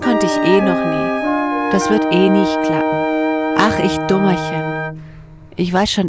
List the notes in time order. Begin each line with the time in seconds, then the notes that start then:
0.00 D#4 G4 D#5 A#5
0.28 D4
0.58 C4 G#5
1.20 D4 F4
1.51 A#4
1.80 D#4 G5
1.95 D#4
3.75 D#3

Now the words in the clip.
konnte ich eh noch nie. Das wird eh nicht klappen. Ach, ich Dummerchen. Ich war schon